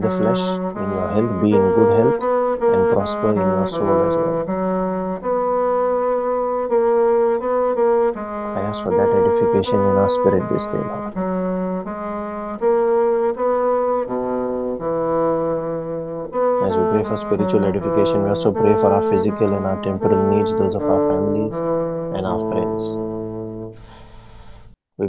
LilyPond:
\new Staff \with { instrumentName = "bassoon" } { \time 4/4 \tempo 4 = 81 fis4 gis4 ais4 b8 ais8 | gis8 fis8 e4 fis4 b4~ | b4 ais4 b8 ais8 gis4 | ais4 b4 gis4 fis4 |
gis4 ais4 b4 b,4 | e2 b8 a8 gis8 fis8 | e4 a4 gis4 a4 | d4 e4 a,2 | }